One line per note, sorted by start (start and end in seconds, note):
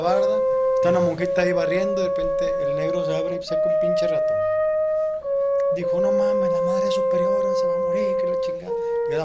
0.00 1.15 C5
1.16 3.47 C#5
3.47 5.20 D#5
5.21 5.79 C#5
5.80 8.66 C5
8.66 9.24 A#4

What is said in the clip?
barda. Está una monjita ahí barriendo. De repente el negro se abre y saca un pinche ratón. Dijo, no mames, la madre superiora se va a morir, que la chingada. Y a la